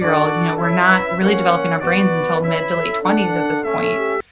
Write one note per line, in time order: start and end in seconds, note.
0.00 0.59 D4
0.00 0.57 F#4
0.00 0.86 A4
0.00 0.59 D5
0.57 1.20 C#4
0.57 1.18 E4
0.57 1.22 E5
0.86 1.17 B4
1.21 1.81 A#3
1.21 1.81 C#4
1.21 1.83 C#5
1.21 1.80 F#5
1.80 2.43 B3
1.80 2.41 F#4
1.80 2.74 B4
1.80 2.40 D5
2.42 3.02 C#4
2.42 3.03 E4
2.42 3.03 E5
2.75 3.95 A4
3.02 3.62 D4
3.02 3.65 D4
3.02 3.64 F#5
3.63 4.20 A3
3.63 4.20 C#4
3.63 4.20 E5
3.95 4.20 G4